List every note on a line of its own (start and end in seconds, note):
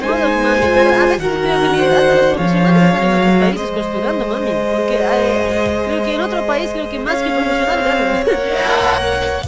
0.00 1.17 G#3
0.00 0.60 D#4
0.00 1.18 C5
0.00 1.19 G#5
0.63 1.21 F4
1.17 2.35 D#3
1.17 2.37 F#4
1.17 1.78 A#4
1.17 2.37 F#5
1.78 2.36 C5
2.36 2.95 F3
2.36 8.25 G#4
2.36 3.53 C#5
2.36 3.55 F5
2.95 3.53 F#3
3.53 7.06 G#3
3.53 7.08 C5
3.53 7.06 D#5
7.06 7.66 C#4
7.06 9.42 C#5
7.06 8.24 F5
7.68 8.25 C4
8.25 9.42 A#3
8.25 9.42 A#4
8.25 9.42 F#5